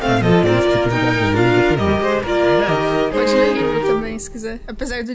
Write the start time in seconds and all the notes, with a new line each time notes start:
0.00 A3 C4 F5
0.21 F3 F4 A4 D#5
0.44 C4 A#4 D5
0.66 A#3
0.89 D#4 G5
1.33 D4 F4 F5
1.76 G3 G4 D#5
2.01 G#3 C5
2.22 A#3 F4 A#4 D5
2.66 D#3 G4 D#5
3.10 G#3 D#4 G#4 C5
3.55 D#3 A#4
3.81 G4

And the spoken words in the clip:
fazendo coisas tipo jogar videogame e ver TV. É verdade. Pode ler livro também, se quiser. Apesar do